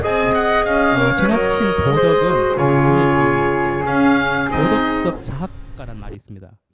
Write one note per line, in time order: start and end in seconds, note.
0.00 0.65 C4
0.00 0.96 G#4
0.00 0.97 D#5
0.00 0.34 G#5
0.34 0.64 F#5
0.64 1.29 C#4
0.64 1.28 F5
0.96 1.12 A#4
0.96 1.93 C#5
1.16 1.32 B4
1.29 1.91 F#3
1.29 1.93 A#4
1.29 2.56 D#5
1.91 2.55 G#3
1.91 2.25 G#4
1.91 2.58 C5
2.25 2.55 F#4
2.55 3.84 C#3
2.55 3.83 F4
2.55 5.14 G#4
2.55 3.84 C#5
3.84 4.48 C#4
3.84 4.49 C#4
3.84 4.49 F5
4.49 5.13 C4
4.49 5.13 D#4
4.49 5.15 D#5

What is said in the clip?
네. 어, 지나친 도덕은 마음의 균형을 깨요. 도덕적 자학가란 말이 있습니다.